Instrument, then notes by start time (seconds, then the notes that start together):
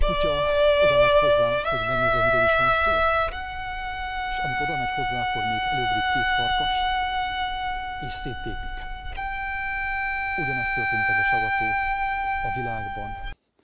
violin
0.01 D5
1.64 E5
3.31 F#5
9.16 G5